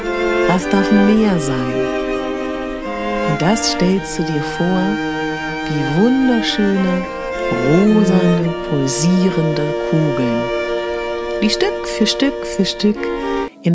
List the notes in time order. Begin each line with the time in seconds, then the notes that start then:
0.00 A3 F4 C5 F5
0.57 B3 D4 G4 G5
1.15 C4 D#4 D#5
2.80 G#3 C5 F5
3.39 A#3 D4 A#4
3.95 D#3 D#4 G5
6.21 D#4
6.48 D4
6.74 C4 C5
7.06 A#3
7.31 A3 F4 F5
7.86 F3 A4 D#5
8.43 A#3 A#4 D5
12.93 C#4 F4 A#4
13.21 G4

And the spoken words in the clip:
Was darf mehr sein? Und das stellst du dir vor, wie wunderschöne, rosane, pulsierende Kugeln, die Stück für Stück für Stück in